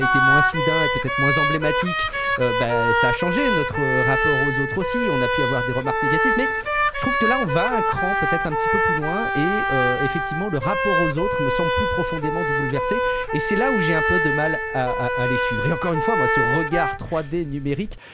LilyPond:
\new Staff \with { instrumentName = "oboe" } { \time 4/4 \tempo 4 = 113 fis'4 b'4 cis''4 b'8 dis''8 | cis''8 b'8 ais'4 b'4 a'4~ | a'4 b'2 a'4~ | a'8 d''8 cis''4 b'8 a'8 g'4 |
a'4 g'2. | c''4 b'2 a'4 | b'4 a'2. | b'2 a'4. g'8 | }